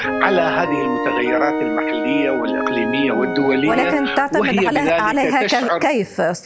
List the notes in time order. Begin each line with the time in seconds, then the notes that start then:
0.00 C4 G#4 D#5 G#5
0.61 D4 F4 A#4 A#5
1.22 D#4 F#5
2.42 C4 G#4 G#5
3.07 F#5
3.63 C#4 F5
3.96 F#5